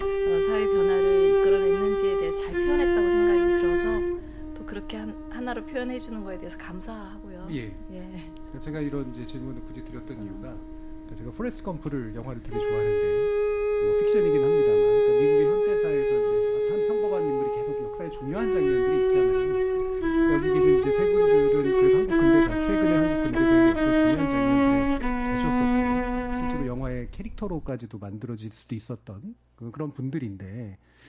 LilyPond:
\new Staff \with { instrumentName = "viola" } { \time 4/4 \tempo 4 = 72 g'2. f'4~ | f'4 dis'2.~ | dis'1~ | dis'2. gis'4~ |
gis'1~ | gis'2 fis'2 | e'8 fis'8 gis'4 fis'8 e'8 dis'4 | e'8 dis'8 cis'4 b2 | }